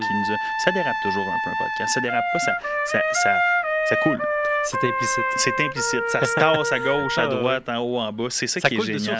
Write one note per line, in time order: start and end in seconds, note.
0.00 2.07 A5
2.07 2.60 F5
2.62 2.88 D5
2.88 3.14 D#5
3.14 3.63 F5
3.63 4.16 D#5
4.18 4.71 D5
4.72 5.76 C5
5.76 7.33 A#4